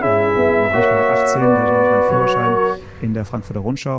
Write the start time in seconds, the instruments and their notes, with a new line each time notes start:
0.00 tuba C#4, trombone E4, horn G#4, trumpet E5
0.36 tuba B3
0.72 tuba A#3, trombone F#4, horn C#5
1.39 tuba B3, horn B4, trumpet D5
2.09 tuba F#3, trumpet C#5
2.43 horn A#4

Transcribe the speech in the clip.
äh, noch nicht mal 18, da hatte ich noch nicht meinen Führerschein, in der Frankfurter Rundschau